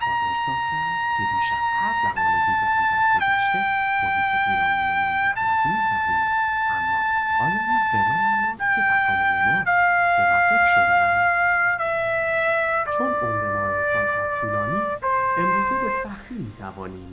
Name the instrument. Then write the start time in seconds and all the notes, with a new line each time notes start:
trumpet
0.00 A#5
2.15 A5
3.20 G5
5.35 A5
8.58 G5
9.65 F5
11.78 E5
12.86 D5
15.02 C5